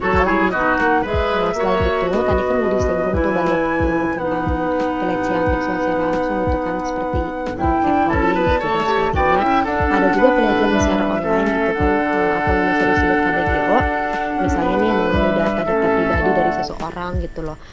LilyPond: <<
  \new Staff \with { instrumentName = "flute" } { \time 4/4 \tempo 4 = 115 cis''4 dis''8 fis''8 e''2 | dis''2 gis''2 | fis''1~ | fis''2~ fis''8 g''4 a''8~ |
a''4. g''4 fis''4.~ | fis''8 e''2 fis''4.~ | fis''1~ | fis''4 e''2 fis''4 | }
  \new Staff \with { instrumentName = "oboe" } { \time 4/4 a'8 gis'8 fis'4 b'4 cis''4 | b'1~ | b'1~ | b'2.~ b'8 a'8 |
b'8 cis''4 d''8 e''8 a'4 b'8~ | b'4. a'2~ a'8~ | a'1 | b'2 a'2 | }
  \new Staff \with { instrumentName = "clarinet" } { \time 4/4 fis'8 e'8 dis'4 gis'4 fis'4~ | fis'2 e'2 | dis'1~ | dis'2~ dis'8 e'4.~ |
e'8 a'8 g'8 fis'8 e'8 d'4.~ | d'4. cis'4 d'4.~ | d'1~ | d'2 cis'4 a4 | }
  \new Staff \with { instrumentName = "bassoon" } { \time 4/4 fis4 b8 ais8 gis4 ais4 | b4 b,4 e2 | b1~ | b2~ b8 e'8 d'8 cis'8 |
b8 a4 b8 cis'8 d'8 cis'8 b8 | a8 g4 a4 d4.~ | d4. d'2 cis'8 | b8 a8 g4 a4 d4 | }
>>